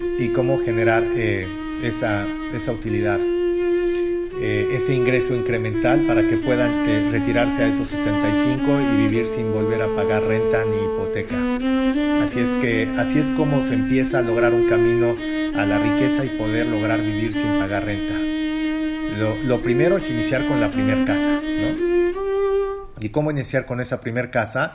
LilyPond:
\new Staff \with { instrumentName = "viola" } { \time 4/4 \tempo 4 = 84 f'2 dis'2 | f'2 fis'2 | e'4 d'4 cis'4 d'4 | cis'8. a2. b16~ |
b16 c'8 d'8 b8 c'2 f'16~ | f'4~ f'16 dis'8 d'4 dis'4~ dis'16~ | dis'16 d'8 dis'2~ dis'8. f'8 | dis'8 d'8 c'8 d'8 dis'8 f'8 g'4 | }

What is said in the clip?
y cómo generar eh, esa, esa, utilidad, eh, ese ingreso incremental para que puedan eh, retirarse a esos 65 y vivir sin volver a pagar renta ni hipoteca. Así es que así es como se empieza a lograr un camino a la riqueza y poder lograr vivir sin pagar renta. Lo, primero es iniciar con la primer casa, ¿no? ¿Y cómo iniciar con esa primer casa?